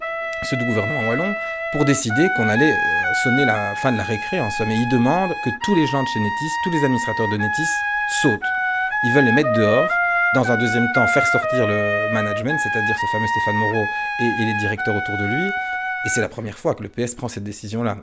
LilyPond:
\new Staff \with { instrumentName = "trumpet" } { \time 4/4 \tempo 4 = 118 e''1 | fis''4 gis''4 fis''4 gis''4~ | gis''2. ais''4~ | ais''2~ ais''8 gis''4.~ |
gis''8 fis''4 gis''4 dis''4 f''8~ | f''8 fis''4 f''4 dis''4.~ | dis''8 gis''4 ais''4. gis''4~ | gis''4 fis''2. | }